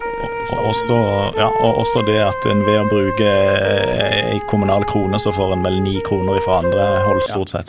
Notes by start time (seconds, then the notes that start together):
0.00 A#4
1.33 A4
1.65 A#4
1.97 C5
3.62 A#4
3.97 G#4
5.94 A#4
6.61 C5